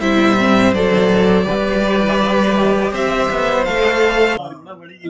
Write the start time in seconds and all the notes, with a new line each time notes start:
0.00 G3 E4 C5 E5
0.37 C4
0.72 F#3 A4 D5
1.43 G4 B4
1.50 G3
2.92 C4 C5 E5
3.30 B3
3.64 A3 A4 F5